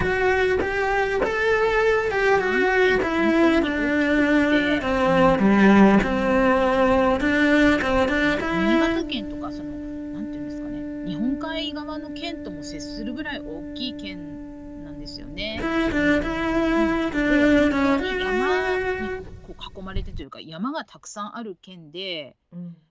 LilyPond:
\new Staff \with { instrumentName = "cello" } { \time 4/4 \tempo 4 = 100 fis'4 g'4 a'4. g'8 | fis'4 e'4 d'2 | c'4 g4 c'2 | d'4 c'8 d'8 e'4 d'4~ |
d'1~ | d'1~ | d'2 e'8 d'8 e'4~ | e'8 d'4 cis'8 fis'2 | }